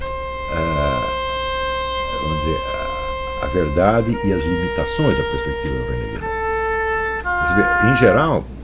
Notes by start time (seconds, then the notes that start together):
0.00 C5
4.11 A#4
6.21 A4
7.23 F4